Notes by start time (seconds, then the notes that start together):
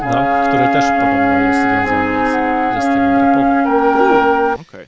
0.00 C#3 C#4 G#4 F5
0.94 C#4
1.38 F#5
1.83 C4 D#4 G#5
2.31 F#5
2.75 C#4 F5
3.64 A#3 A#4 G5